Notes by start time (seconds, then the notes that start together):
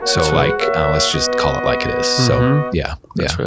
0.00 A#3 F#4 C#5
0.06 F#5
0.29 G#3 B4
0.56 A#3 C#5 E5
1.12 B3 B4 D#5